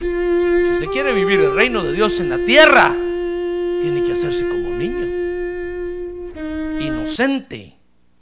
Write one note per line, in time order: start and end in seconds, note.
0.01 0.84 F4
0.84 1.69 G4
1.69 6.34 F4
6.35 7.16 D#4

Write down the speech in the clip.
Si usted quiere vivir el reino de Dios en la tierra, tiene que hacerse como niño. Inocente.